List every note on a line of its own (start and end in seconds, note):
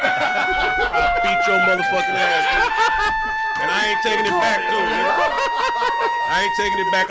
0.00 0.88 F#5
0.92 1.77 F5
1.77 2.65 G5
2.69 5.30 A5
5.30 7.07 A#5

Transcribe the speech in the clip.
I'll beat your motherfucking ass. nigga. And I ain't taking it back too. Nigga. I ain't taking it back.